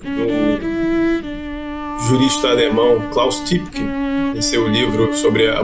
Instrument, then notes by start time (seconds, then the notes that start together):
viola
0.04 C#4
0.28 D4
0.61 E4
1.22 D4
3.73 C#4
4.35 D4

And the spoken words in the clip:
do jurista alemão Klaus Tipke, em seu livro sobre a